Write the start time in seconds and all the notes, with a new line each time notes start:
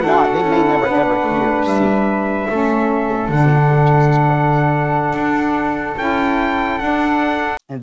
0.00 D4 F#4 A4 F#5
0.40 C#4 E4
0.84 B3 D4 B4
1.23 A3
1.64 G3 E5
2.49 A3 C#4 A4
3.28 D3 D4 F#5
5.14 D4
5.97 C#4 E4 G5
6.78 D4 F#5